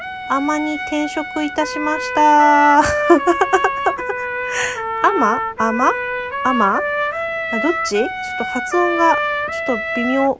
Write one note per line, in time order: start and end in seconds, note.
0.00 1.58 F#5
1.58 2.37 B4
2.38 2.77 E5
2.80 3.18 D5
3.18 3.97 C#5
3.97 4.75 B4
4.75 5.54 A4
5.57 6.31 B4
6.31 6.70 C#5
6.73 7.12 D5
7.12 7.91 E5
7.94 8.71 F#5
8.71 9.47 D5
9.47 10.26 E5